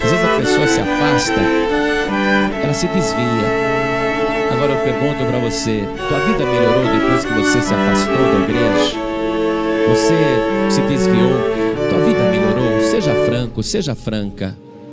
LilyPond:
<<
  \new Staff \with { instrumentName = "violin" } { \time 4/4 \tempo 4 = 143 e''4 fis''4 g''2 | fis''4 g''4 e''2~ | e''1~ | e''2~ e''16 fis''4 d''8.~ |
d''16 e''4 fis''4 e''4.~ e''16~ | e''16 d''4 cis''2~ cis''8.~ | cis''1 | d''2 cis''4 d''4 | }
  \new Staff \with { instrumentName = "violin" } { \time 4/4 c''8 b'8 a'4 b'4 a'4~ | a'4 b'4 a'2~ | a'1~ | a'2~ a'16 cis''4 b'8.~ |
b'16 a'8 g'8 fis'4 b'4 g'8.~ | g'16 fis'8 gis'8 a'2~ a'8.~ | a'1~ | a'1 | }
  \new Staff \with { instrumentName = "viola" } { \time 4/4 a'8 g'8 fis'8 e'8 d'4 e'4 | d'2 cis'2~ | cis'1~ | cis'2~ cis'16 fis'4.~ fis'16~ |
fis'16 e'4 d'2 cis'8.~ | cis'16 d'4 e'2~ e'8.~ | e'2 fis'4 g'8 e'8 | fis'2 e'4 fis'4 | }
  \new Staff \with { instrumentName = "cello" } { \time 4/4 a4 d'8 c'8 b4 c'4 | d'4 g4 a2~ | a1~ | a2~ a16 ais4 b8.~ |
b16 cis'4 d'4 g4 a8.~ | a16 b4 a2~ a8.~ | a4 g4 fis4 a4 | d4 fis8 g8 a4 d4 | }
>>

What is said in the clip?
Às vezes a pessoa se afasta, ela se desvia. Agora eu pergunto para você: tua vida melhorou depois que você se afastou da igreja? Você se desviou? Tua vida melhorou? Seja franco, seja franca.